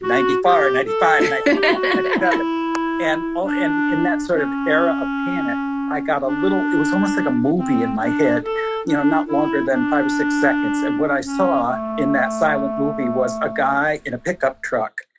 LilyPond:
\new Staff \with { instrumentName = "clarinet" } { \time 4/4 \tempo 4 = 139 fis'4 g'4 a'4. g'8 | fis'4 e'2. | d'2 cis'2~ | cis'2~ cis'8 d'4.~ |
d'4. c'4 d'4 a'8~ | a'8 d'4 e'4 d'4.~ | d'2 cis'4 a4~ | a1 | }